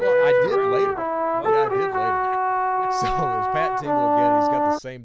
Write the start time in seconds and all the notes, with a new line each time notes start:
0.00 B4
0.50 G4
0.96 E4
1.44 A4
1.69 G4
1.93 F#4
3.84 D4